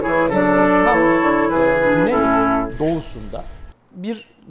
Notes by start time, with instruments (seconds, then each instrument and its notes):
0.00 bassoon E3, clarinet E4, oboe G#4, flute C#5
0.29 bassoon F#3, clarinet D4, oboe A4, flute D5
0.89 bassoon E3, clarinet E4, flute C#5
1.22 bassoon D3
1.49 bassoon E3, oboe G#4, flute B4
1.83 clarinet D4
2.08 bassoon A2, clarinet C#4, oboe E4, flute A4